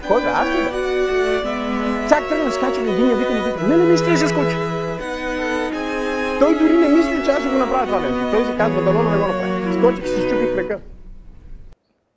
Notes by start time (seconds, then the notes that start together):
0.00 B3 D4 B4 G5
0.36 E4 C#5
0.70 F#4 D5 F#5
1.10 A3
1.42 G#3 B3 E5
2.14 A#3 F#4 C#5
2.85 B3 B4 D#5
3.55 E3 G#4 E5
4.99 B3 D#4 F#5
5.36 A4
5.72 C4 G#4 G#5
6.41 C#4 E5
7.16 A#3 F#4
7.84 B3 D#5
8.56 E3 G#4 C#5
9.26 F#3 A#3 F#4
9.64 E4
10.01 B2 F#3 D#4 B4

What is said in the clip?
Кой бе? Аз ли бе? Цак тръгна, скачаме, един я вика на другия. Леле, не ще скочи. Той дори не мисли, че аз ще го направя това нещо. Той се казва, дано да не го направи. Скочих и си щупих крака.